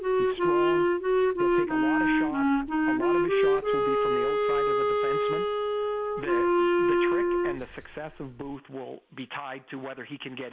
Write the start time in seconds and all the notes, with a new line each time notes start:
0.00 F#4
0.37 F4
1.00 F#4
1.35 F4
1.66 D#4
2.30 C#4
2.67 D#4
2.98 F4
3.27 G4
3.62 G#4
6.25 F4